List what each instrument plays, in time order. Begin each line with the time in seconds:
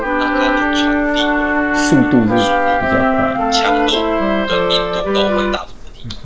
0.00 bassoon B3, clarinet D4, oboe G4, flute B4
0.32 bassoon C4
0.58 bassoon D4, flute A4
1.17 oboe F#4
2.26 bassoon B3, oboe G4, flute F5
2.80 bassoon C4, clarinet C4, flute E5
3.33 bassoon A3, flute F5
3.39 oboe A4
3.64 clarinet D4, oboe B4
3.91 clarinet E4, oboe C5, flute E5
4.19 bassoon G3
4.48 bassoon F3, clarinet A4, flute D5
5.03 bassoon G3, clarinet G4, oboe B4
5.28 clarinet F4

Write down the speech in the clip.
那它的传递的速度是速度比较快。强度跟硬度都会大幅的提高。